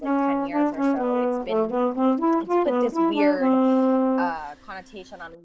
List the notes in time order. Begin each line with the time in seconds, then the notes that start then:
0.00 C#4
0.49 D4
0.74 C#4
0.97 B3
1.46 A3
1.70 B3
1.95 C4
2.18 E4
2.45 F4
2.65 B3
2.92 E4
3.13 D4
3.38 C4